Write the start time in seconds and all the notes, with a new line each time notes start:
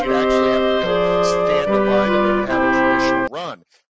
0.00 C4 G4 C5
0.06 D#5
0.82 F3 G#4 D5
1.65 G3 G4 B4
2.05 F4
2.46 C3 E4 G4 C5